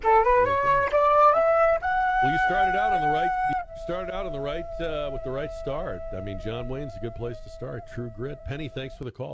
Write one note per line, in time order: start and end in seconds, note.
0.03 0.24 A4
0.24 0.45 B4
0.45 0.90 C#5
0.91 1.33 D5
1.33 1.78 E5
1.81 3.62 F#5
3.62 9.03 E5